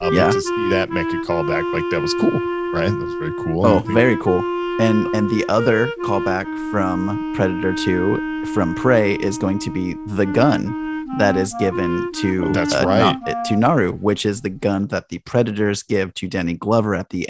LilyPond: \new Staff \with { instrumentName = "clarinet" } { \time 4/4 \tempo 4 = 141 g'4 f'4 e'4 f'4~ | f'1~ | f'8 d'8 e'4 f'2~ | f'4 ais'4 f'4 dis'4~ |
dis'1~ | dis'1 | d'4 dis'4 c'4 ais8 f'8~ | f'8 dis'8 d'4 c'4 ais4 | }